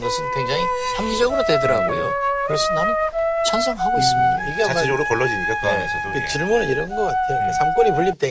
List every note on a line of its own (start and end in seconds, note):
0.01 1.26 B4
1.28 1.88 E5
1.88 2.47 C#5
2.47 3.09 D#5
3.12 3.74 E5
3.77 4.37 F#5
4.37 6.87 G#5
6.88 8.13 F#5